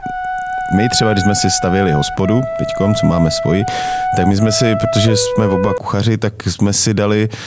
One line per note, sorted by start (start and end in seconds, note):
0.00 2.17 F#5
2.18 3.58 E5
3.58 4.31 F#5
4.37 5.07 E5
5.07 5.78 B4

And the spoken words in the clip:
my třeba, když jsme si stavili hospodu, teďkom, co máme svoji, tak my jsme si, protože jsme oba kuchaři, tak jsme si dali